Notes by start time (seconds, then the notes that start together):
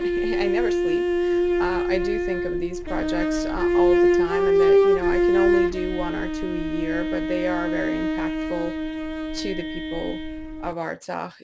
0.00 F4
2.86 D#4
3.58 F4
4.28 G4
5.00 F4
5.72 D#4